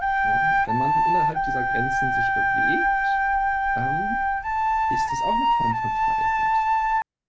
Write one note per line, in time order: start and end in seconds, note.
0.00 0.65 G5
0.67 1.32 A5
1.33 4.42 G5
4.42 5.07 A5
5.07 5.72 A#5
5.73 7.02 A5